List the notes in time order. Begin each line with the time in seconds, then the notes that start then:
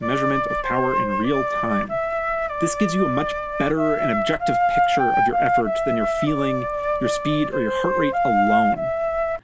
0.01 D5
0.63 C5
1.23 D5
1.88 E5
2.48 D5
3.76 E5
4.39 F5
4.99 G5
5.31 F5
5.63 E5
6.26 D5
7.51 C5
8.12 F5
8.75 E5